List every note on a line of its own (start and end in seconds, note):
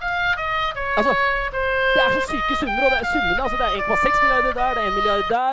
0.00 0.36 F5
0.36 0.74 D#5
0.75 1.51 C#5
1.52 2.27 C5
2.27 2.65 D#5
2.66 3.02 G5
3.02 3.40 F5
3.43 3.78 D#5
3.78 4.54 D5
4.57 5.33 D#5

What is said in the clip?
Altså, det er så syke summer. og det er summene, altså det er 1,6 milliarder der, det er 1 milliard der,